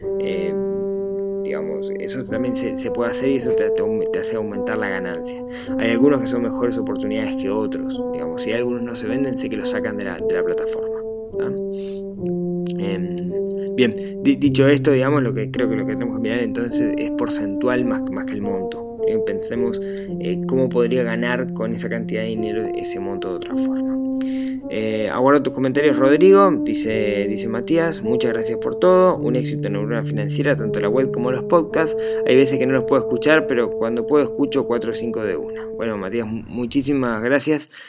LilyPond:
\new Staff \with { instrumentName = "tuba" } { \time 4/4 \tempo 4 = 53 g2 c'8 b8 a4 | b4 c'2 b4 | c'8 b8 a4 g8. f4 g16~ | g8. c4 c'4 d'4 c'16~ |
c'16 ais8 a8 g8 f2 f'16~ | f'8. c'4 cis'4 d'4 g16~ | g8. a4 d4~ d16 gis4 | a1 | }